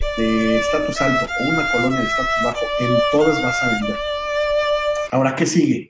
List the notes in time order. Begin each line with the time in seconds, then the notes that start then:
0.01 D5
0.95 E5
1.27 F5
1.90 E5
2.54 D5
3.20 F5
3.81 D5